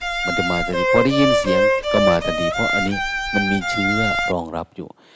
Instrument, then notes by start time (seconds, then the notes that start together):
violin
0.00 F5
0.72 C5
1.09 D5
1.45 C5
1.83 D5
2.21 D#5
2.53 F5
2.90 G5
3.60 F5